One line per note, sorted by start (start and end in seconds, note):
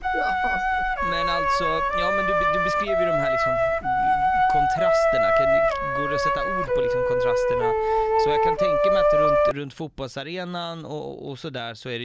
0.02 0.96 F#5
0.96 1.90 C#5
1.90 2.85 D5
2.86 3.81 E5
3.82 4.77 F#5
4.77 5.70 E5
5.70 6.65 C#5
6.67 7.60 B4
7.60 8.55 A4
8.57 9.51 D5